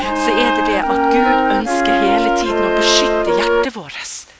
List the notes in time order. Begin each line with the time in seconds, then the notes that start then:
0.00 G#3 D#4 C5 G#5
0.81 A#3 C#4 A#4 G5
1.21 C4 D#4
1.63 C#4 F4 G#4 F5
2.06 A#4
2.44 A3 C5 D#5
3.24 A#3 A#4 C#5